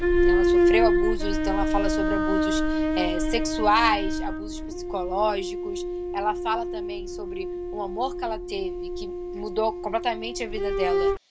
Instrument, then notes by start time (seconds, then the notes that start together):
viola
0.00 F4
1.18 D#4
4.71 F4
10.56 G4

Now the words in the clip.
Ela sofreu abusos, então ela fala sobre abusos é, sexuais, abusos psicológicos. Ela fala também sobre um amor que ela teve, que mudou completamente a vida dela.